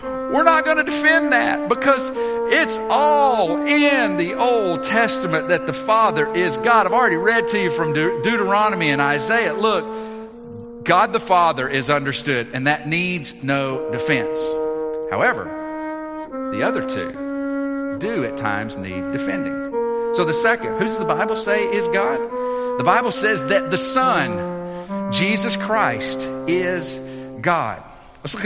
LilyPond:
\new Staff \with { instrumentName = "bassoon" } { \time 4/4 \tempo 4 = 70 c'4 d'4 c'8 ais8 a4 | d'4 c'2 a4 | ais2 a2 | ais1 |
dis2 dis'4 c'4 | cis'4 cis4 cis'4 ais4 | a4 ais4 b4 c'4 | f4 g4 c2 | }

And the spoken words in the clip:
We're not going to defend that because it's all in the Old Testament that the Father is God. I've already read to you from De- Deuteronomy and Isaiah. Look, God the Father is understood, and that needs no defense. However, the other two do at times need defending. So the second, who does the Bible say is God? The Bible says that the Son, Jesus Christ, is God. Let's look